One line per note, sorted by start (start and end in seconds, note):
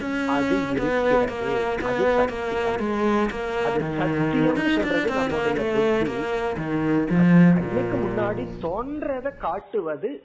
0.00 0.76 C#4
0.77 1.28 B3
1.28 1.79 A#3
1.80 2.28 B3
2.28 2.79 A#3
2.79 3.29 G#3
3.30 3.80 A#3
3.80 4.55 D#3
4.56 4.81 D#4
4.83 5.08 D4
5.08 5.30 C4
5.30 5.55 A#3
5.57 6.05 A3
6.05 6.56 A#3
6.57 7.07 D#3
7.09 7.60 F3
7.60 8.61 A#2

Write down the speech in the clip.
அது இருக்கிறது. அது சத்தியம். அது சத்தியம்னு சொல்றது நம்முடைய புத்தி. கண்ணுக்கு முன்னாடி தோன்றத காட்டுவது